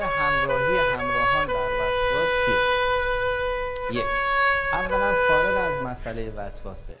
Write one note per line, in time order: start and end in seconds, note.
0.00 0.48 C#5
0.48 0.97 B4
0.98 1.47 C#5
1.47 3.93 B4
3.94 4.89 C#5
4.89 5.88 B4